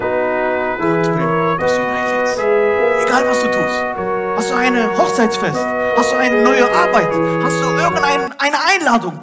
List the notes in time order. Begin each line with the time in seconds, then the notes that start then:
0.00 B3 D#4 F#4 B4
0.78 E3 E4 G#4
1.18 A#4 C#5
1.58 B3 F#4 B4 D#5
2.36 G#3 G#4 E5
2.78 A#3
3.15 B3 F#4 D#5
3.94 F#3 A#4 C#5
5.52 B3 B4 D#5
5.91 A#3
6.30 G#3 G#4
6.70 F#3
7.10 E3 C#5
7.88 F#3 F#4 A#4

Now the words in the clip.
Gott will, dass du ihn einlädst. Egal was du tust. Hast du eine Hochzeitsfest? Hast du eine neue Arbeit? Hast du irgendeine Einladung?